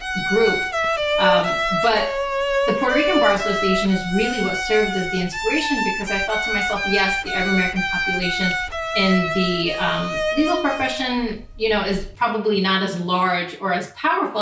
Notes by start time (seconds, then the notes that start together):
0.00 F#5
0.72 E5
0.96 D5
1.43 E5
1.95 C#5
2.88 D5
3.39 E5
3.89 F#5
5.31 A5
6.06 G5
6.29 F#5
6.75 G5
7.26 F#5
7.76 G5
8.21 F#5
8.71 E5
9.65 D#5